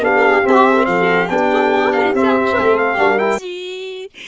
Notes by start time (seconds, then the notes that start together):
0.00 B3 D4 G4 F5
0.43 C4 E5
0.85 F3 A4 F5
1.29 B3 D4 G4 G5
1.92 F5
2.13 C4 E5
2.57 A3 A4
2.77 F5
2.97 G3 D4 A#4
3.18 E4 G5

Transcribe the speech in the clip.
：“我同学说我很像吹风机，